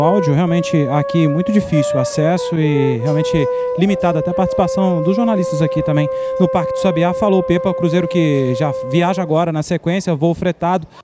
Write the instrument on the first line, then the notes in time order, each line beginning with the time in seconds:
horn
0.00 B4
0.44 C#5
1.72 D5
2.11 C#5
2.34 B4
2.60 A4
2.98 B4
3.86 C5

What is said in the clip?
áudio. Realmente aqui muito difícil o acesso e realmente limitado até a participação dos jornalistas aqui também no Parque do Sabiá. Falou o Pepa, Cruzeiro que já viaja agora na sequência, voo fretado,